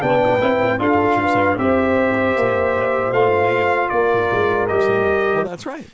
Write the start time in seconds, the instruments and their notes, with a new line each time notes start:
0.00 tuba B3, trombone D4, horn B4, trumpet G5
0.40 tuba C4, trombone E4
0.78 tuba D4, trombone F4, horn A4, trumpet F5
1.19 horn B4
1.57 tuba C4, trombone G4, horn C5, trumpet E5
2.35 tuba A#3
3.11 tuba A3, trombone F4, trumpet F5
3.88 tuba A#3, horn A#4, trumpet D5
4.31 tuba G#3
4.67 tuba G3, trombone G4, trumpet D#5